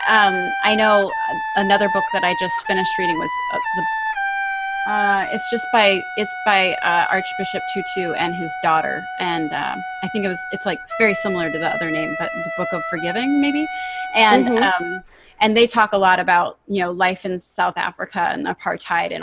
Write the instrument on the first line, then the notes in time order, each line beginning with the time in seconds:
trumpet
0.00 G5
1.08 A5
2.08 A#5
2.64 A5
3.14 B5
3.64 A5
4.15 G5
5.20 F#5
10.89 E5
12.96 F#5